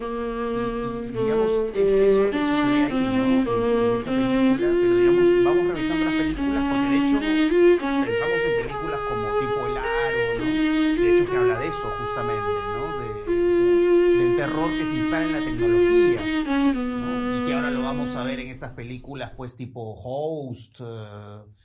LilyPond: \new Staff \with { instrumentName = "viola" } { \time 4/4 \tempo 4 = 104 ais2 a4 g4 | d'4 c'4 ais4 c'4 | f'2 dis'4 cis'4~ | cis'8 dis'8 f'8 cis'8 ais'4 gis'4~ |
gis'4 ais'4 dis'4 f'8 fis'8 | gis'2. f'4~ | f'4 dis'2 f'4 | dis'8 cis'8 b2. | }